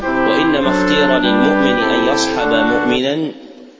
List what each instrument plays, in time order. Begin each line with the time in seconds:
0.00 bassoon C3, clarinet E4, oboe G4, flute C5
0.59 bassoon F#3, clarinet D4, oboe A4
1.21 bassoon G3, oboe G4, flute B4
1.78 bassoon C3, clarinet E4, flute A4
2.38 bassoon D3, clarinet D4, oboe F#4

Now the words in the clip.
وإنما اختير للمؤمن أن يصحب مؤمنا